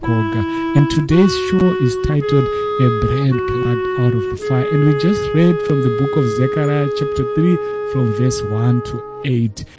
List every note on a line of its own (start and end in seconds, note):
0.01 1.08 E4
1.08 2.17 F#4
2.18 3.27 G#4
3.28 4.37 F#4
4.38 9.27 G#4